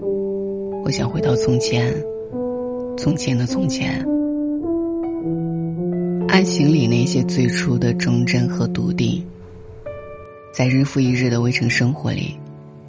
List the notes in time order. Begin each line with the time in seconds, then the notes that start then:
0.00 G3
1.15 A3
2.31 B3
3.48 C4
4.03 D4
4.63 E4
5.20 E3
5.76 F3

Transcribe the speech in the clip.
我想回到从前，从前的从前。爱情里那些最初的忠贞和笃定，在日复一日的围城生活里，